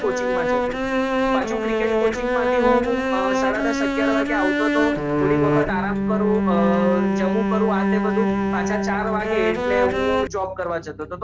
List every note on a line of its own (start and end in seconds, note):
0.00 0.71 B3
0.72 1.42 C4
1.42 2.13 A3
2.13 2.84 B3
2.84 3.55 C4
3.55 4.26 C#4
4.26 4.96 D4
4.96 5.67 D3
5.67 9.20 G3
9.21 9.55 A3
9.55 9.90 B3
9.91 10.27 C4